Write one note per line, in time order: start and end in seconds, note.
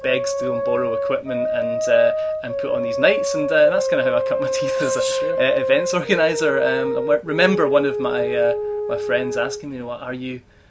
0.00 1.20 C#5
1.25 2.45 D#5
2.46 3.63 C#5
3.63 6.03 C5
6.03 7.23 A#4
7.25 9.65 G#4